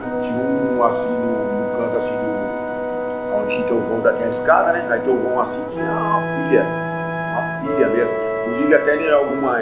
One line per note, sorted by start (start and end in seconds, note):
0.00 5.72 B3
0.00 5.72 D#4
0.00 7.62 B4
0.00 5.71 F#5
5.72 7.62 E3
5.72 9.53 E4
5.72 7.65 G#5
7.62 9.53 A3
7.62 9.53 C#5
7.62 9.53 E5